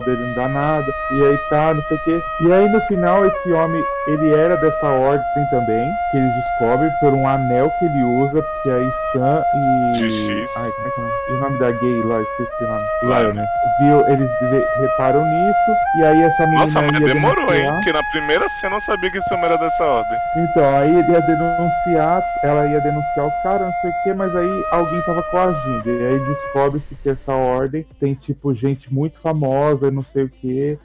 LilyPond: \new Staff \with { instrumentName = "flute" } { \time 4/4 \tempo 4 = 72 dis''2. f''8 dis''8 | cis''4 dis''4 f''2~ | f''2 dis''4 f''4 | cis''2. dis''4 |
f''4 dis''4 f''4 g''4 | gis''2. f''4~ | f''1~ | f''4 dis''2 cis''4 | }